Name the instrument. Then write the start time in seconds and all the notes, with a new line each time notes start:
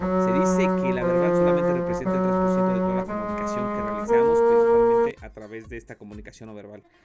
bassoon
0.00 F#3
0.99 F3
2.04 F#3
3.07 G#3
4.07 A#3